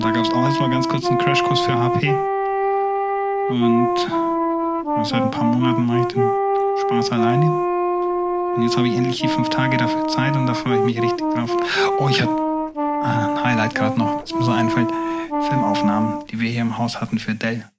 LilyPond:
\new Staff \with { instrumentName = "saxophone" } { \time 4/4 \tempo 4 = 118 e'2 f'2 | g'2. f'4 | e'4. d'8 c'8 d'8 e'8 f'8 | g'2 f'2~ |
f'2 dis'2~ | dis'4 g'8 f'8 dis'8 f'8 g'4 | dis'4 d'2 c'8 d'8 | e'2 d'2 | }